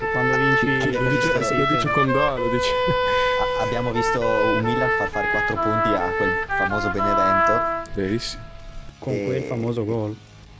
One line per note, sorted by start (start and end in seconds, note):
0.00 0.92 A4
0.94 1.40 B4
1.40 1.85 E5
1.85 2.07 D5
2.07 2.30 C5
2.36 3.94 B4
3.94 4.17 A4
4.20 4.63 B4
4.63 5.09 A4
5.13 5.55 G#4
5.55 5.99 E4
5.99 6.45 A4
6.48 6.69 G4
6.69 6.93 F4
6.97 7.89 E4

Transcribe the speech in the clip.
Cioè, Quando vinci abbiamo Lo dice, partite- lo dice con Do, lo dice. A- abbiamo visto un Milan far fare 4 punti a quel famoso Benevento Verissimo. con e- quel famoso gol.